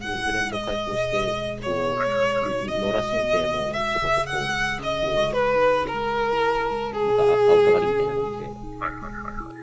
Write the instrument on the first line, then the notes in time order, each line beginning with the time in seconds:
violin
0.00 F#5
0.51 D#5
1.62 C#5
2.67 D#5
3.73 E5
4.26 F#5
4.83 D#5
5.32 B4
5.87 A#4
6.92 G#4